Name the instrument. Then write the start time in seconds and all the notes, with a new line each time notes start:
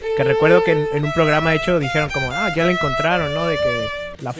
violin
0.02 A4
1.02 E5
1.82 F5
2.09 G5
2.30 F5
2.58 E5
3.10 D5